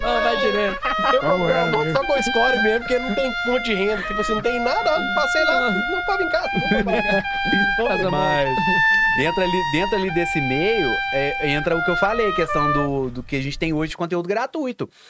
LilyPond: \new Staff \with { instrumentName = "oboe" } { \time 4/4 \tempo 4 = 149 cis''2 dis''4 f''4~ | f''4 g''2 f''4~ | f''2 dis''4 f''4~ | f''1 |
g''4 gis''4 g''4. gis''8 | ais''4 a''2 ais''4~ | ais''4 g''2.~ | g''4 f''4 dis''4 d''4 | }